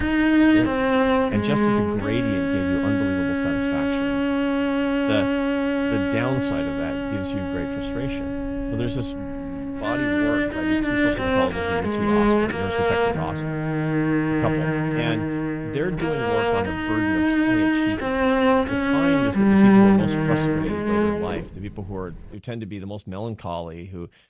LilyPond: \new Staff \with { instrumentName = "cello" } { \time 4/4 \tempo 4 = 90 dis'4 c'4 gis4 cis'4~ | cis'1~ | cis'1~ | cis'2~ cis'8. d'4 dis'16~ |
dis'16 d'8 c'8 ais8 gis4 ais4 dis16~ | dis1 | ais4 dis'2 c'4 | cis'4 g4 dis4 gis4 | }